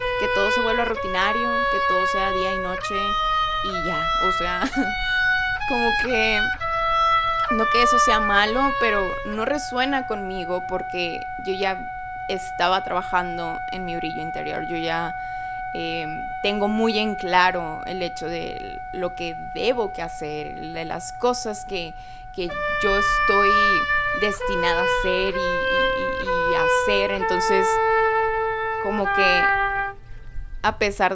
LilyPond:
\new Staff \with { instrumentName = "oboe" } { \time 4/4 \tempo 4 = 64 b'4 cis''2 dis''4 | e''4 fis''4 gis''8 fis''8 e''4 | d''4 cis''4 fis''2~ | fis''1~ |
fis''1~ | fis''1 | d''2 b'4 c''4 | b'4 a'2 g'4 | }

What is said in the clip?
que todo se vuelva rutinario, que todo sea día y noche y ya, o sea, como que no que eso sea malo, pero no resuena conmigo porque yo ya estaba trabajando en mi brillo interior, yo ya eh, tengo muy en claro el hecho de lo que debo que hacer, de las cosas que, que yo estoy destinada a hacer y, y hacer, entonces como que a pesar